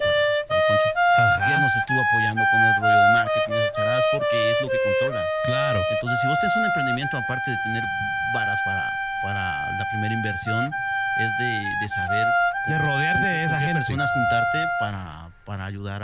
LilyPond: \new Staff \with { instrumentName = "clarinet" } { \time 4/4 \tempo 4 = 129 d''4 dis''4 f''4 g''4 | gis''4 g''4 f''4 dis''8 d''8 | dis''4 d''4 c''4 dis''4~ | dis''4 f''2 g''4~ |
g''1~ | g''2~ g''8 f''8 g''4~ | g''4 gis''8 g''8 f''4 g''4~ | g''2 f''2 | }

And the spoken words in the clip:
para, para el Poncho. Ajá. Y él nos estuvo apoyando con el rollo de marketing, esas charadas, porque es lo que controla. Claro. Entonces, si vos tenés un emprendimiento, aparte de tener varas para, para la primera inversión, es de, de saber... con De rodearte con de con esa qué gente. personas juntarte para, para ayudar